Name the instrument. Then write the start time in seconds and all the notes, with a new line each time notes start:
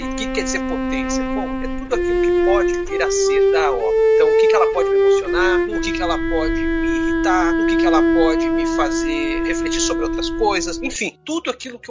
viola
0.00 C4
1.91 F4
2.87 G4
3.79 A4
4.74 G4
5.26 F4
5.70 E4